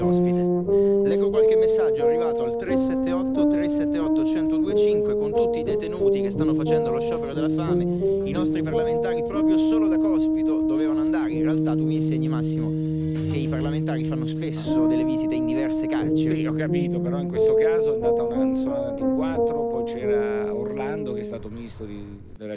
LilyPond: \new Staff \with { instrumentName = "tuba" } { \time 4/4 \tempo 4 = 90 f4 g4 a4 ais4 | c'4 d'4 dis'4 gis4 | ais8 gis8 g8 dis8 ais4 dis8 f8 | g8 dis8 ais4 dis'2~ |
dis'4 dis2.~ | dis2 dis'2 | dis4 f4 a4 ais8 c'8 | cis'8 c'8 ais4 gis2 | }